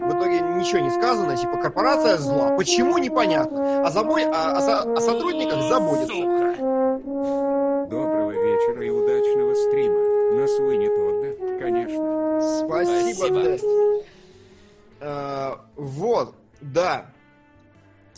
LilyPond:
\new Staff \with { instrumentName = "horn" } { \time 4/4 \tempo 4 = 137 f'1 | dis'4 cis'4 f'4 dis'4 | cis'4 dis'4 cis'4 ais4 | dis'2 f'4 c'4 |
cis'2 dis'4 ais'4 | gis'1~ | gis'2 fis'8 f'8 dis'4~ | dis'4 f'4 fis'4 gis'4 | }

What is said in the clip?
В итоге ничего не сказано, типа корпорация зла. Почему? Непонятно. А, забой... а, а, о сотрудниках заботятся. Сука. Доброго вечера и удачного стрима. Нас вынет Тодда, конечно. Спасибо, Спасибо. Дест. А, вот, да.